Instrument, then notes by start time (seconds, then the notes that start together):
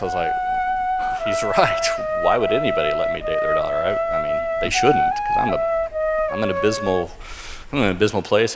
flute
0.00 F#5
1.18 E5
1.97 D#5
2.38 E5
3.20 D#5
3.60 E5
4.71 F#5
5.10 G#5
5.48 E5
5.91 D#5
6.28 C#5